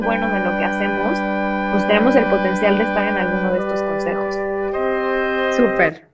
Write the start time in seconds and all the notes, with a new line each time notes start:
0.00 G3 D4 B4 G5
3.54 G4 D5
4.72 C4 C5 D#5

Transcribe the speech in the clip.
buenos en lo que hacemos, pues tenemos el potencial de estar en alguno de estos consejos. Súper,